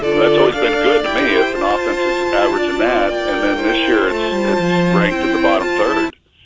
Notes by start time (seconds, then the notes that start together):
0.00 D3 F4 A4 D5
0.51 D4 A4 D5 F5
1.03 E4 G4 G5
1.28 C5
1.52 F4 A5
2.29 E4
2.55 D4 D5
2.82 C4
3.07 A#3 G5
3.56 E4 C5
4.07 A3 F4 A5
4.31 G3
4.59 F3
5.09 C4 E4 G5
5.59 F4 A5
5.83 E4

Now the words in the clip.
I mean that's always been good to me if an offense is averaging that, and then this year it's it's ranked in the bottom third,